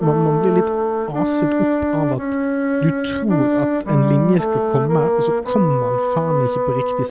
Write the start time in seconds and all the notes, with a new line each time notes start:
0.00 A3
1.13 D4
2.17 C#4
3.28 D4
3.85 G3
4.37 A3
4.88 A#3
5.44 B3